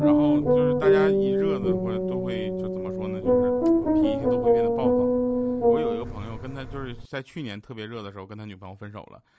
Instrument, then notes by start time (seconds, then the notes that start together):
tuba
0.00 D4
0.45 B3
0.81 G3
1.63 F#3
3.25 B3
3.61 E4
3.85 D#4
4.02 C#4
4.23 B3
4.43 A#3
4.82 B3
5.61 A#3